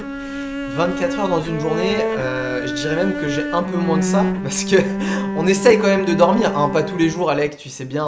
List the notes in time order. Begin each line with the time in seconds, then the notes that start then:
0.00 C#4
1.46 A3
2.22 D4
3.63 F#3
4.36 G3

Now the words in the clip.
24 heures dans une journée, euh, je dirais même que j'ai un peu moins que ça, parce que on essaye quand même de dormir, hein, pas tous les jours, Alec, tu sais bien,